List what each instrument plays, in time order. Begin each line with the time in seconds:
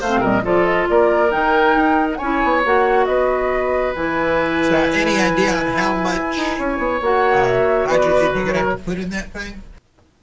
0.00 bassoon A3, clarinet C4, oboe C5, flute F5
0.20 bassoon G3, oboe A#4, flute D#5
0.42 bassoon F3, clarinet F4, oboe A4, flute D5
0.64 flute D#5
0.89 bassoon A#3, oboe A#4, flute D5
1.29 bassoon D#3, clarinet D#4, flute G5
1.75 bassoon D#4
2.13 oboe C#5, flute F#5 G#5
2.20 bassoon C#4, clarinet E4
2.43 bassoon B3
2.64 bassoon A#3, clarinet F#4, flute F#5
3.05 bassoon B3, oboe B4, flute D#5
3.95 bassoon E3, clarinet E4, flute G#5
5.70 bassoon E4
6.36 bassoon D#4
6.58 bassoon C#4, oboe C#5
6.78 bassoon B3
7.01 bassoon A#3, clarinet F#4, flute F#5
7.44 flute E5
7.87 bassoon B3, oboe B4, flute D5
8.34 bassoon F#3, flute C#5
8.55 oboe A#4